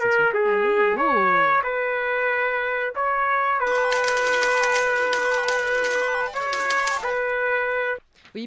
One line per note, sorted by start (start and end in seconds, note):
0.00 0.33 A#4
0.33 0.97 G#4
0.97 1.62 C#5
1.63 2.93 B4
2.95 3.60 C#5
3.60 6.33 B4
6.33 6.99 C#5
7.03 7.99 B4